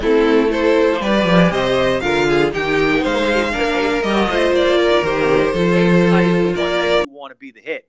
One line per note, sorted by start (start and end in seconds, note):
0.00 1.00 A3
0.00 0.48 C4
0.00 0.50 E4
0.00 0.51 A4
0.48 0.98 E4
0.48 1.01 A4
0.48 1.01 C5
1.00 1.24 G3
1.00 2.01 G4
1.00 1.51 B4
1.00 1.52 D5
1.24 1.49 F3
1.50 2.01 C3
1.50 2.02 C5
1.50 2.00 D#5
2.00 2.53 D3
2.00 2.51 F4
2.00 2.27 A#4
2.00 2.50 F5
2.28 2.53 G#4
2.51 3.04 D#3
2.51 3.51 D#4
2.51 3.01 G4
2.51 3.04 G5
3.01 3.55 G#3
3.01 3.51 C5
3.01 4.02 F5
3.51 4.03 A#3
3.51 4.01 D4
3.51 4.28 A#4
4.02 4.28 G3
4.02 4.29 G4
4.02 4.53 D#5
4.29 4.51 A3
4.29 5.05 F4
4.29 4.78 C5
4.51 5.02 A#3
4.51 5.04 D5
4.78 5.53 A#4
5.02 5.53 D#3
5.02 5.55 G4
5.02 6.55 C5
5.53 6.54 F3
5.53 7.05 F4
5.53 6.53 A4
6.54 7.05 A#3
6.54 7.05 A#4
6.54 7.05 D5